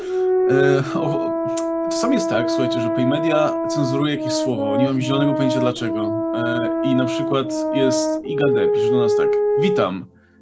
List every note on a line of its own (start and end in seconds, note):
0.00 0.81 F#4
0.81 4.10 E4
4.11 4.50 D#4
4.50 4.91 C#4
4.92 5.74 D#4
5.76 7.40 E4
7.40 8.22 D#4
8.23 9.87 G#4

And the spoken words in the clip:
E, o, Czasami jest tak, słuchajcie, że Paymedia cenzuruje jakieś słowo, nie mam zielonego pojęcia dlaczego. E, I na przykład jest Iga D, pisze do nas tak. Witam.